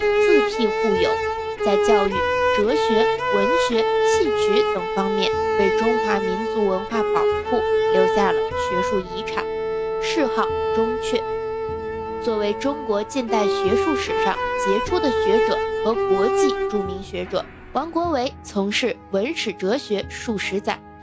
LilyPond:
\new Staff \with { instrumentName = "violin" } { \time 4/4 \tempo 4 = 113 gis'4 a'2 gis'4 | b'4 a'4 b'4 a'4 | gis'4 a'2.~ | a'4 gis'4 a'2 |
b'4 a'2.~ | a'1~ | a'4 g'4. a'8 b'4 | a'2 g'2 | }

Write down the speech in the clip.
自辟户友，在教育、哲学、文学、戏曲等方面为中华民族文化宝库留下了学术遗产，谥号钟阙。作为中国近代学术史上杰出的学者和国际著名学者，王国维从事文史哲学数十载，